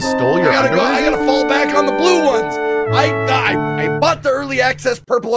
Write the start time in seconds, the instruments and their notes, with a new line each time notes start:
0.00 tuba C4, trombone D#4, horn C5, trumpet A5
0.56 tuba C#4, trombone E4, horn A#4, trumpet G5
0.85 horn A4
1.13 tuba D4, trombone D4, trumpet F#5
1.70 tuba G3, horn B4, trumpet G5
2.29 tuba A3, horn A4, trumpet F#5
2.85 tuba A2, trombone C#4, trumpet E5
3.46 tuba D3, trombone A3, trumpet F#5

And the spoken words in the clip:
stole your I gotta underwear. go. I gotta fall back on the blue ones. I got. I, I bought the early access purple